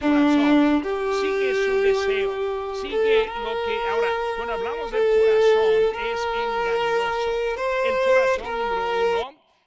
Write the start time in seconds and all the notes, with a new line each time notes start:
0.01 D4
0.83 G4
2.90 A4
3.27 A#4
4.91 A4
5.93 A#4
7.56 C5
8.44 A#4